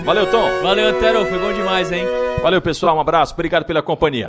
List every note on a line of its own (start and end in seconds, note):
0.00 0.69 A#3
0.00 2.53 F#4
0.00 0.67 F#5
0.06 0.66 C#5
0.66 1.31 B3
0.66 1.29 B4
0.66 1.94 E5
1.30 1.90 A#3
1.30 1.92 C#5
1.90 2.53 B3
1.90 2.55 B4
1.90 2.57 D#5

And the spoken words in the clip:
Valeu, Tom. Valeu, Antero. Foi bom demais, hein? Valeu, pessoal. Um abraço. Obrigado pela companhia.